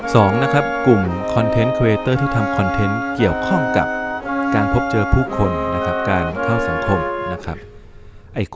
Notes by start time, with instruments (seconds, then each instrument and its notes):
0.00 double bass A#3, trombone C#4, oboe C#5, clarinet F5
1.05 double bass C4, trombone D#4, oboe G#4, clarinet D#5
2.13 double bass C#4, trombone C#4, clarinet F5
3.17 double bass C4, trombone D#4, clarinet F#5
4.19 double bass C#4, trombone C#4, clarinet F5
5.28 double bass G#3, trombone C4, clarinet D#5
5.79 oboe F#4
6.33 double bass A#3, trombone C#4, oboe F4, clarinet C#5
6.86 double bass G#3, trombone F4